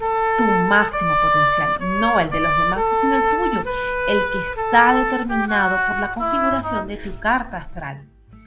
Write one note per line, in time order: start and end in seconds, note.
0.00 0.91 A4
0.91 1.79 D5
1.79 2.25 C#5
2.30 2.76 D5
2.76 3.65 A4
3.65 4.56 B4
4.56 5.25 A4
5.29 5.47 G4
5.47 6.16 F#4
6.19 6.62 E4
6.62 6.85 D#4